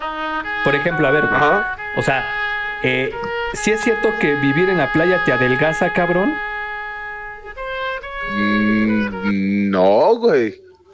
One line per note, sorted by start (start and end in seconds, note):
0.00 0.43 D#4
0.43 0.88 G#4
0.88 1.77 F#4
1.77 3.10 G#4
3.11 3.55 A#4
3.55 7.55 G#4
7.56 8.00 C5
8.01 8.87 C#5
8.87 9.10 B4
9.12 9.31 A#4